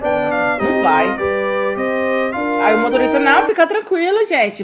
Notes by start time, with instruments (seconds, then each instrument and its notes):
0.00 tuba B3, trombone D4, horn D5, trumpet G5
0.31 trumpet F5
0.58 tuba C4, trombone D#4, horn G4, trumpet D#5
0.85 trombone F4, horn A4
1.17 tuba G3, trombone G4, horn B4, trumpet D5
1.76 tuba C4, horn C5, trumpet D#5
2.31 tuba D4, trombone F4, horn A#4, trumpet F5
2.90 tuba D#4, trombone D#4, trumpet G5
3.23 trombone D4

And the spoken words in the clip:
Exatamente. Não vai. Aí o motorista, não, fica tranquilo, gente.